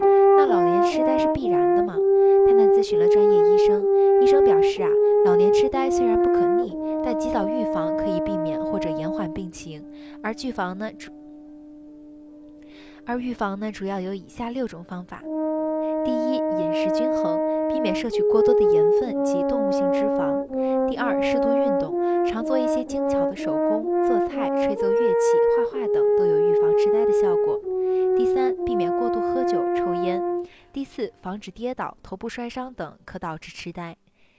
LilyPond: \new Staff \with { instrumentName = "horn" } { \time 4/4 \tempo 4 = 63 g'8 f'8 dis'8 f'8 g'4 gis'4 | g'4 gis'4 f'4 dis'4~ | dis'2 d'2~ | d'1 |
dis'2. gis'4 | cis'4. c'8 cis'4 f'8 dis'8 | cis'8 dis'8 f'8 cis'8 ais'4 gis'4~ | gis'4 fis'4 f'2 | }